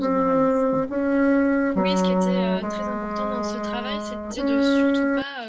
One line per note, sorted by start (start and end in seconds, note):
0.00 0.87 C4
0.89 1.74 C#4
1.74 2.60 F#3
2.60 4.34 G#3
4.36 5.22 C#4